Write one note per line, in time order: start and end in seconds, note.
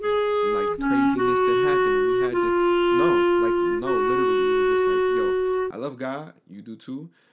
0.00 0.76 G#4
0.77 1.15 C#4
1.16 2.30 F#4
2.31 3.83 F4
3.83 5.71 F#4